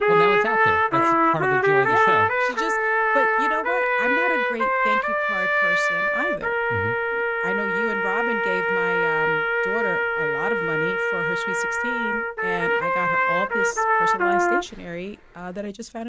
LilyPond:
\new Staff \with { instrumentName = "trumpet" } { \time 4/4 \tempo 4 = 131 gis'4 a'4 e'4 fis'8 g'8 | a'4 b'8 a'2~ a'8 | b'2 c''4 d''4~ | d''2 ais'2~ |
ais'1~ | ais'1~ | ais'2. a'8 ais'8 | c''4. ais'8 a'4 f'4 | }